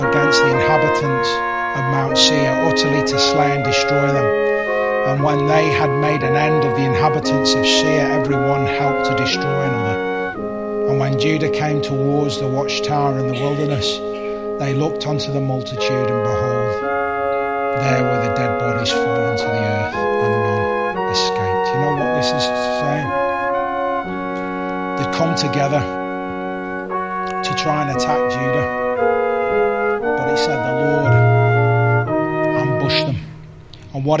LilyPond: <<
  \new Staff \with { instrumentName = "trumpet" } { \time 4/4 \tempo 4 = 58 ais'8 c''8 cis''4 dis''4 f''4 | dis''4 cis''2 dis''4 | f''4 fis''4 dis''2~ | dis''1~ |
dis''16 f''2 fis''4 gis''8.~ | gis''16 ais''4 gis''4. fis''4~ fis''16~ | fis''2 cis''4 dis''4 | f''4 fis''4 f''4 dis''4 | }
  \new Staff \with { instrumentName = "horn" } { \time 4/4 f'4 ais'4. gis'4 cis''8~ | cis''8 c''8 gis'4 ais'4 gis'4~ | gis'4 ais'4 gis'2~ | gis'2.~ gis'16 c''8.~ |
c''16 cis''2. b'8.~ | b'16 ais'4 dis''4 cis''4 ais'8.~ | ais'2. b'4~ | b'4 ais'4 gis'4 fis'4 | }
  \new Staff \with { instrumentName = "trombone" } { \time 4/4 cis'8 dis'8 f'4 dis'4 cis'8 gis'8~ | gis'8 fis'8 f'4 fis'4 dis'4 | cis'8 c'8 cis'4 c'2~ | c'2.~ c'16 gis'8.~ |
gis'2~ gis'16 cis'8 dis'8 f'8.~ | f'16 fis'2 f'4 cis'8.~ | cis'2 fis'2 | gis'4 d'8 dis'4 d'8 dis'4 | }
  \new Staff \with { instrumentName = "tuba" } { \time 4/4 ais2 c'4 cis'4 | gis4 cis4 ais4 c'4 | cis'4 fis4 gis2~ | gis1~ |
gis16 cis'4 b4 ais4 gis8.~ | gis16 fis4 b4 cis'4 fis8.~ | fis2. b4 | ais8 gis8 ais4 ais,4 dis4 | }
>>